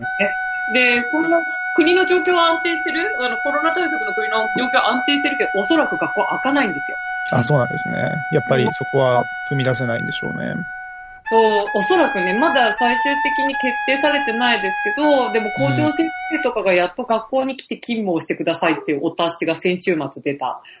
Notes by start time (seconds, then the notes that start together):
0.00 F#5
11.25 A5
11.65 G#5
12.76 A5
13.52 G#5
15.01 F#5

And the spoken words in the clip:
ね。で、こんな国の状況は安定してる？あの、コロナ対策の国の状況は安定してるけど、おそらく学校開かないんですよ。あ、そうなんですね。やっぱりそこは踏み出せないんでしょうね。そう、おそらくね、まだ最終的に決定されてないですけど、でも校長先生とかがやっと学校に来て勤務をしてくださいっていうお達しが先週末出た